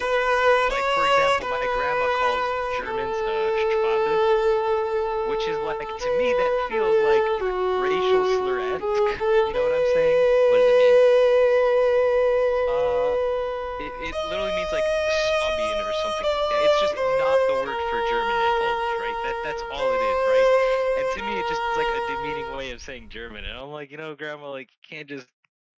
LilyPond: \new Staff \with { instrumentName = "violin" } { \time 4/4 \tempo 4 = 85 b'4 cis''4 b'2 | a'1~ | a'8 b'4 a'4 fis'4.~ | fis'8 gis'8 a'8 b'2~ b'8~ |
b'1 | dis''2. d''4 | c''4 ais'2. | c''2 ais'2 | }